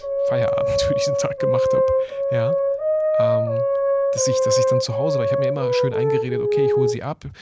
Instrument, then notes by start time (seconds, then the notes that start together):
horn
0.00 C#5
1.37 C5
2.08 C#5
2.78 D#5
3.46 C#5
4.15 C5
4.86 C#5
5.57 B4
5.91 A4
6.27 G#4